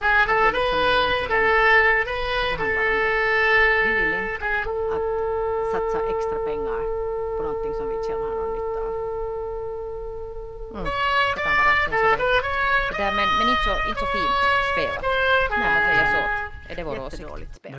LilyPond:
\new Staff \with { instrumentName = "oboe" } { \time 4/4 \tempo 4 = 116 gis'8 a'8 b'4. a'4. | b'4 a'2.~ | a'8 gis'8 a'2.~ | a'1~ |
a'1~ | a'4 cis''4 d''4 a'8 b'8 | cis''4 dis''2 cis''4~ | cis''4 c''4 gis'2 | }